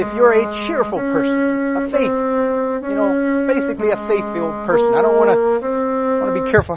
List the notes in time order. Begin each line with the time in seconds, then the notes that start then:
0.00 G#3
0.94 C#4
1.92 C4
2.81 C#4
3.78 G#3
4.70 A#3
5.60 C4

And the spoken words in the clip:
if you're a cheerful person, a faith, you know, basically a faith-filled person? I don't want to. I want to be careful